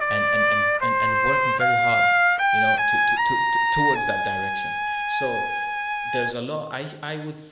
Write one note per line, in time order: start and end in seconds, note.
0.00 0.79 D5
0.80 1.59 C5
1.59 2.38 F5
2.38 2.77 G5
2.77 3.17 G#5
3.17 3.95 A#5
3.95 6.32 G#5